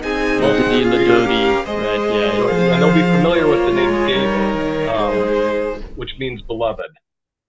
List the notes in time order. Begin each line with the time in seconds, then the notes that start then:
0.00 C4 D#4 G#4 G#5
0.41 F#5
0.82 C#4 F4 F5
1.23 G4 A#4
1.64 G#3 G#4 C5 D#5
2.46 F3 F5
3.30 A#3 F4 C#5
3.71 G#3 A#4
3.91 G#4
4.11 G3 D#4 A#4
4.54 D#3
4.95 G#3 G#4 C5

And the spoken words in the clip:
Ladidi, Ladodi, right? Yeah. And they'll be familiar with the name David, um, yeah. which means beloved.